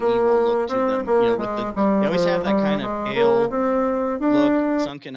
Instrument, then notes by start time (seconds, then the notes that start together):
bassoon
0.00 A#3
0.68 C4
1.06 A#3
1.37 G#3
1.75 G3
2.10 F3
2.44 G3
2.81 G#3
3.14 A#3
3.49 C4
4.19 D4